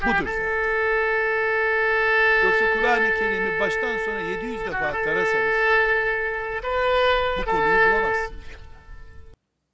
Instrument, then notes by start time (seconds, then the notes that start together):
oboe
0.00 G4
0.24 A4
4.71 F#4
4.92 A4
6.63 B4
7.46 A4